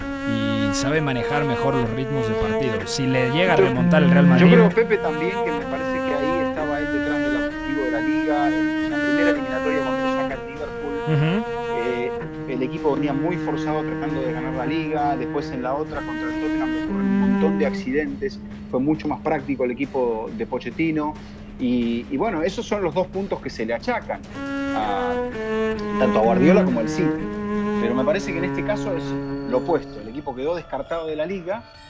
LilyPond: \new Staff \with { instrumentName = "cello" } { \time 4/4 \tempo 4 = 64 cis'4 ais4 a4 ais4 | f4 ais4 c'4 d'4 | dis'4. d'8 c'4 ais4~ | ais4 dis2.~ |
dis4 dis'4 g4 gis4~ | gis1~ | gis2 cis'8 b8 a8 gis8 | fis8 dis8 gis4 cis2 | }